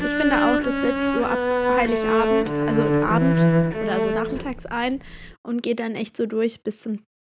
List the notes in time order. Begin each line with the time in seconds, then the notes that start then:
0.00 D4
0.62 C#4
1.23 B3
1.85 A3
2.45 D3
3.09 E3
3.73 A3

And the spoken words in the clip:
Ich finde auch, das setzt so ab Heiligabend, also Abend oder so nachmittags ein und geht dann echt so durch bis zum